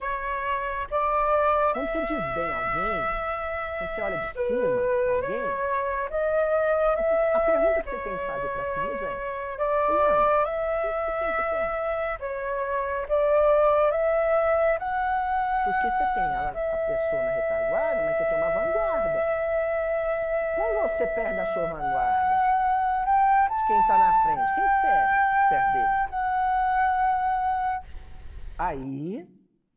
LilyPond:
\new Staff \with { instrumentName = "flute" } { \time 4/4 \tempo 4 = 69 cis''4 d''4 e''2~ | e''4 b'4 cis''4 dis''4 | e''4 cis''2 d''4 | e''2 cis''4 d''4 |
e''4 fis''2 e''4~ | e''1~ | e''4 fis''4. g''8 a''4 | g''2 fis''2 | }